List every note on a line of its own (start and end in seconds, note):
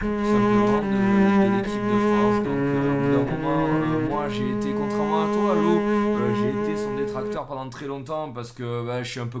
0.01 0.82 G#3
0.82 1.64 G3
1.65 2.44 G#3
2.44 3.27 C#3
3.30 4.10 D#3
4.10 7.37 G#3